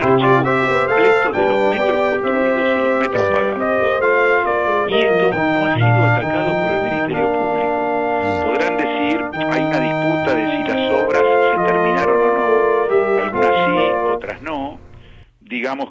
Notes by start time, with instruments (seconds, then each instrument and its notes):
0.00 tuba C3, trombone E4, horn G4, trumpet C5
0.21 trombone F4, trumpet D5
0.43 tuba C4, trombone G4, horn C5, trumpet E5
0.70 tuba B3
0.87 tuba A3, trombone A4, trumpet F5
1.32 tuba G3, trombone D4, horn B4, trumpet G5
1.75 tuba B3, trombone G4, horn D5
2.23 tuba C4, horn C5, trumpet E5
3.11 tuba G3, horn B4, trumpet D5
3.55 tuba C4, horn C5, trumpet D#5
3.81 tuba A#3
3.99 tuba A3, trombone F4, trumpet F5
4.43 tuba A#3, horn A#4, trumpet D5
4.65 tuba G#3
4.88 tuba G3, trombone A#3, trumpet D#5
5.09 tuba F3
5.31 tuba D#3, trombone D#4, trumpet G5
5.74 tuba A#2, trombone D4, trumpet F5
6.20 tuba D#3, trombone D#4, trumpet G5
6.45 tuba F3
6.67 tuba G3
6.88 tuba D#3
7.12 tuba A#3, trombone D4, trumpet F5
9.32 tuba D#3, trombone D#4, trumpet G5
10.23 tuba D#4
10.45 tuba D4
10.65 tuba C4, horn C5
10.90 tuba A#3
11.11 tuba A3, trombone F4, trumpet F5
11.54 tuba F3, horn A4, trumpet D#5
11.97 tuba A#3, horn A#4, trumpet D5
12.45 tuba A3
12.88 tuba G3, trombone G4, trumpet E5
13.32 tuba A3, trombone F4, horn C5, trumpet F5
13.53 tuba F3
13.74 tuba A#3, trumpet D5
14.01 horn A#4